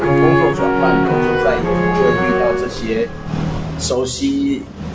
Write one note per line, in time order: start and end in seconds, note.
0.00 0.52 C#3
0.00 0.54 F4
0.00 0.54 G#4
0.00 0.56 C#5
0.52 0.78 F#3
0.52 1.10 C#4
0.52 1.64 F#4
0.52 1.07 A#4
0.78 1.05 F3
1.07 1.60 D#3
1.07 1.37 B3
1.07 1.60 B4
1.39 1.64 A#3
1.60 2.14 F3
1.60 2.15 G#3
1.60 2.13 G#4
1.60 2.71 C#5
2.13 2.69 F#3
2.13 2.69 A#3
2.13 2.67 F#4